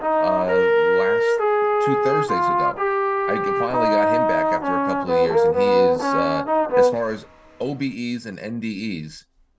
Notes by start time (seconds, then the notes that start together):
0.00 D#4
0.48 A#4
1.39 G#4
2.28 F4
2.77 G4
3.73 D#4
4.61 C#4
5.06 B3
5.30 A#3
5.53 B3
6.01 C#4
6.46 D#4
6.70 B3